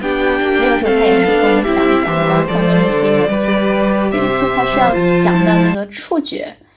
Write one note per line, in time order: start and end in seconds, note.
0.00 0.40 B3
0.00 0.83 D4
0.00 0.82 G4
0.00 0.83 G5
0.40 0.81 A#3
0.82 1.23 A3
0.82 1.24 C4
0.82 1.62 A4
0.82 1.62 F5
1.23 1.65 B3
1.23 1.65 D4
1.62 2.06 C4
1.62 2.05 E4
1.62 2.03 G4
1.62 2.45 E5
2.05 2.47 E3
2.05 2.46 G4
2.05 3.29 C5
2.47 2.87 F3
2.47 3.30 A4
2.47 4.10 D5
2.87 3.29 D3
3.29 4.11 G3
3.29 4.92 G4
3.29 4.11 B4
4.10 4.94 C3
4.10 5.75 C5
4.10 4.93 E5
4.92 5.75 F3
4.92 5.32 F4
4.92 5.75 A5
5.32 5.73 E4